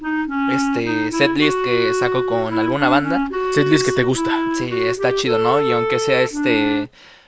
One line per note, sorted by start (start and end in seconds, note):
0.00 0.27 D#4
0.27 0.82 C#4
0.83 1.10 D#4
1.10 1.37 E4
1.38 2.47 F#4
2.47 2.74 E4
2.76 3.01 D4
3.01 3.28 C#4
3.29 4.12 F#4
4.12 4.67 E4
4.67 4.95 F#4
4.97 5.24 G4
5.24 6.31 A4
6.31 6.86 D4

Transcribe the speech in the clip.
este setlist que saco con alguna banda. Setlist que te gusta. Sí, está chido, ¿no? Y aunque sea este